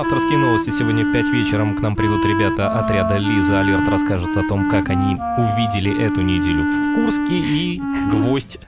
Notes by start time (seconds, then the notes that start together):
0.01 E4
0.65 D4
1.95 E4
2.59 A3
3.21 D4
4.19 D#4
4.52 D4
4.84 C4
5.16 A#3
5.82 D4
7.74 C#4